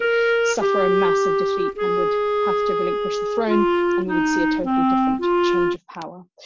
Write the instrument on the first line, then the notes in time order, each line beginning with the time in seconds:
clarinet
0.00 A#4
0.58 G4
1.75 G#4
3.46 F4
4.05 D#4
4.62 C4
5.18 F4